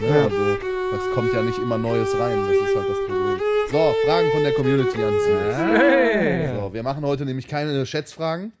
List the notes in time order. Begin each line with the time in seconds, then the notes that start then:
0.00 A4
0.29 G4
0.61 F#4
1.88 G4
3.09 F#4
3.38 G#4
3.72 A4
4.63 G#4
4.78 F#4
4.96 G#4
5.56 E4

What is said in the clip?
Ne? Ja. Also es kommt ja nicht immer Neues rein, das ist halt das Problem. So, Fragen von der Community an Silas. Hey! So, wir machen heute nämlich keine Schätzfragen.